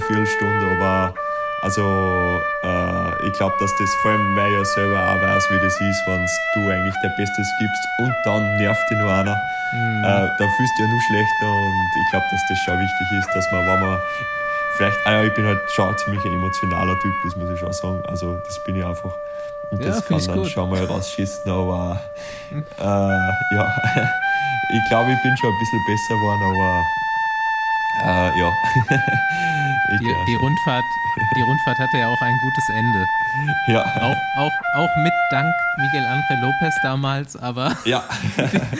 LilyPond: \new Staff \with { instrumentName = "trumpet" } { \time 4/4 \tempo 4 = 52 a'4 d''2 cis''4 | d''4 e''4 fis''4 e''4 | fis''4 a''4. g''8 fis''8 e''8 | d''2 cis''4 d''4~ |
d''1 | fis''4 g''4 ais''4 a''4~ | a''4 g''4 ais''4 a''4~ | a''4 g''4 f''4 g''4 | }